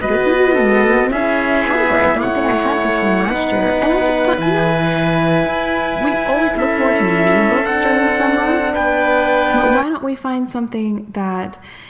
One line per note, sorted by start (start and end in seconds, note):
0.00 1.10 B3
0.00 1.10 F#4
0.00 0.54 B4
0.00 1.10 D#5
0.54 1.08 A4
1.10 1.65 C#4
1.10 3.26 E4
1.10 2.21 G#4
1.10 2.20 E5
1.65 2.16 B3
2.16 3.25 A3
2.16 3.28 C#5
2.16 4.38 F#5
3.26 4.37 B3
3.26 4.34 D#4
3.26 6.55 B4
4.34 5.45 E3
4.34 7.61 E4
4.34 6.57 G#5
5.45 6.54 E4
6.57 7.65 C#4
6.57 8.73 A4
6.57 7.65 E5
7.65 8.74 C4
7.65 9.83 D4
7.65 8.74 F#5
8.73 9.83 B3
8.73 9.82 B4
8.73 9.83 G5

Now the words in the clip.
This is a new category. I don't think I had this one last year. And I just thought, you know, we always look forward to new books during summer, but why don't we find something that